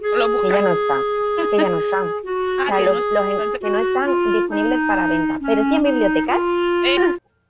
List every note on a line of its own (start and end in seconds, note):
0.00 2.23 G#4
2.23 2.67 F#4
2.67 3.57 G#4
3.61 4.03 F#4
4.03 4.48 F4
4.48 5.38 D#4
5.39 5.82 C#4
5.82 6.26 D#4
6.28 7.17 F4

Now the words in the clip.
que ya no están, que ya no están. Ah, o sea, que los, no están. los en- que no están disponibles para venta, pero sí en bibliotecas, Eh,